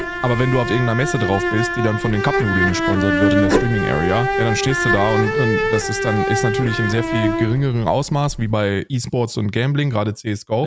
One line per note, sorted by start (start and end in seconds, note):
0.00 2.12 F4
2.13 2.41 G4
2.42 2.70 F4
2.70 2.94 E4
2.94 3.51 D4
3.56 4.69 G4
4.69 4.97 F4
4.97 5.24 G4
5.24 5.81 A4
5.81 6.66 G4
6.67 6.95 F4
6.95 7.52 E4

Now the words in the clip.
aber wenn du auf irgendeiner Messe drauf bist, die dann von den Cupnudeln gesponsert wird in der Streaming Area, ja, dann stehst du da und und das ist dann ist natürlich im sehr viel geringeren Ausmaß wie bei E-Sports und Gambling, gerade CS:GO.